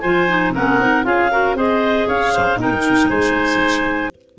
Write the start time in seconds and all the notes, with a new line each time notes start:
0.00 F3 F4 C5 G#5
0.27 D#4
0.54 A#3 C#4 A#4 F#5
0.80 C4 D#4
1.03 C#4 F4 G#4 F5
1.31 F#4 A#4
1.54 C4 G#4 C5 D#5
2.07 C#4 C#5 F5
2.32 C5
2.56 D#4 A#4 G5
3.08 G#3 C5 G#5